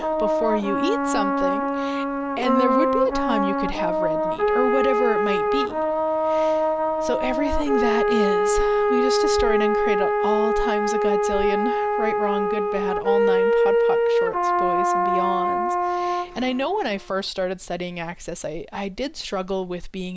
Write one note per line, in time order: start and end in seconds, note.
0.00 0.61 D#4
0.61 2.41 C#4
2.43 3.08 C4
3.08 3.74 C#4
3.74 4.38 D#4
4.38 5.69 G#4
5.69 7.65 D#4
7.65 13.03 G#4
13.03 14.32 A#4
14.32 16.28 F4